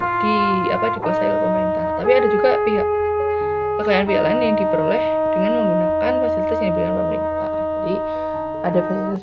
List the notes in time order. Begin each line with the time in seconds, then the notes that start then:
0.00 F4
1.03 D#4
2.03 G#4
4.06 D#4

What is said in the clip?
di apa dikuasai oleh pemerintah. Tapi ada juga pihak kekayaan pihak lain yang diperoleh dengan menggunakan fasilitas yang diberikan pemerintah. Jadi ada fasilitas